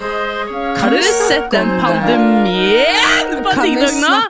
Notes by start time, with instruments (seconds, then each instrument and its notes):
0.00 bassoon G#3, clarinet G#4, oboe C5, flute D#5
0.46 bassoon C#4, oboe C#5
0.52 flute F5
0.98 bassoon A#3, clarinet A#4, flute F#5
1.52 bassoon C4, clarinet D#4, oboe C5, flute G#5
2.01 bassoon D4, clarinet F4, oboe A#4, flute F5
2.51 clarinet D#4, bassoon D#4, flute F#5
3.04 bassoon D#3
3.54 bassoon D#4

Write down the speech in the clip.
Kan Har dere sett den pandemien på Kan TikTok nå?